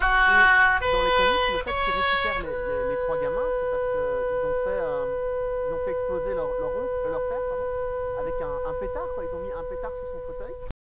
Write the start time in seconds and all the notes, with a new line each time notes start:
0.00 F#4
0.80 B4
1.66 C#5
2.43 B4